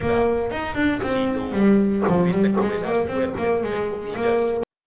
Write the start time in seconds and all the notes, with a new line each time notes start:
0.00 A#3
0.51 D#4
0.75 D4
1.02 C4
1.52 G3
2.08 F3
2.31 G3
2.60 G#3
2.84 A#3
3.07 C4
3.37 A#3
3.63 G#3
4.16 A#3